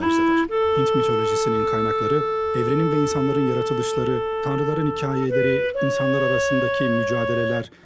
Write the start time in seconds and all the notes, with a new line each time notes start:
0.00 E4
0.48 A4
5.29 B4
5.74 C#5